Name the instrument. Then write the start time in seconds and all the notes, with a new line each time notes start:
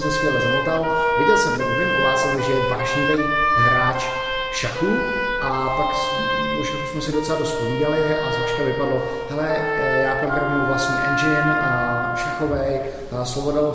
oboe
0.00 C5
0.82 A#4
1.58 C5
2.37 B4
2.77 C5
3.17 D5
3.93 C5
4.74 B4
5.52 C5
7.12 A#4
9.47 A4
10.28 F4